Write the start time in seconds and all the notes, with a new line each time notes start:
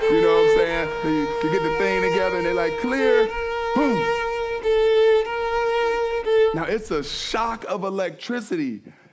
0.00 A4
0.68 A#4
2.97 A4
3.29 A#4
4.63 A4
5.24 A#4
6.24 A4